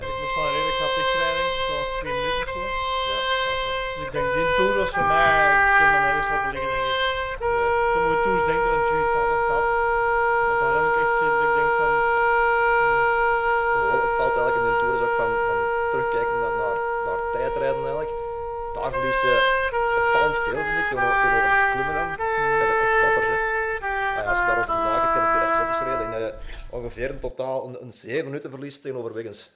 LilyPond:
\new Staff \with { instrumentName = "oboe" } { \time 4/4 \tempo 4 = 73 c''2~ c''8 b'8 c''4~ | c''4 b'4 g'2 | c''4 ais'2.~ | ais'1~ |
ais'1~ | ais'2. c''4 | ais'4 gis'8 g'4. a'4~ | a'4 g'8 f'8 e'2 | }